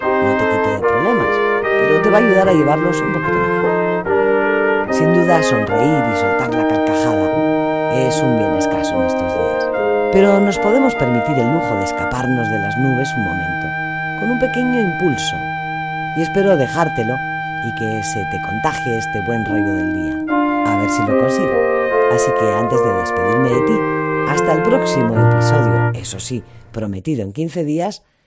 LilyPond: <<
  \new Staff \with { instrumentName = "trumpet" } { \time 4/4 \tempo 4 = 74 c''4 d''4 dis''8 d''8 c''4~ | c''4 ais'4 dis''4 f''4 | g''1 | f''2. g''4~ |
g''1~ | g''1~ | g''4 f''4 dis''2 | d''4 c''2 ais'4 | }
  \new Staff \with { instrumentName = "horn" } { \time 4/4 g'8 a'8 ais'2. | a'4 ais'8 a'8 g'8 c''8 ais'4~ | ais'2. c''4~ | c''4 ais'2.~ |
ais'1~ | ais'1~ | ais'2 c''2 | ais'2 a'4 f'4 | }
  \new Staff \with { instrumentName = "trombone" } { \time 4/4 dis'4 f'4 g'2 | f'8 dis'8 d'4 dis'8 gis'8 d'4 | dis'1~ | dis'4 d'8 dis'8 d'4 dis'4~ |
dis'1~ | dis'1~ | dis'4 f'4 g'4 f'4~ | f'4 g'4 f'8 dis'8 d'4 | }
  \new Staff \with { instrumentName = "tuba" } { \time 4/4 c'4 ais8 gis8 g8 f8 dis4 | f4 g4 c'4 ais4 | dis'4 dis4 dis'8 d'8 c'8 ais8 | gis4 ais2 dis4~ |
dis1~ | dis1 | dis'4 d'4 c'8 ais8 a4 | ais4 dis4 f4 ais,4 | }
>>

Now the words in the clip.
no te quite de problemas, pero te va a ayudar a llevarlos un poquito mejor. Sin duda, sonreír y soltar la carcajada es un bien escaso en estos días. Pero nos podemos permitir el lujo de escaparnos de las nubes un momento, con un pequeño impulso, y espero dejártelo y que se te contagie este buen rollo del día. A ver si lo consigo. Así que antes de despedirme de ti, hasta el próximo episodio, eso sí, prometido en 15 días,